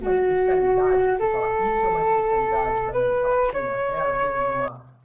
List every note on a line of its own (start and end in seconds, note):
0.00 1.18 F#4
1.19 2.93 A4
2.93 3.51 B4
3.53 4.68 C#5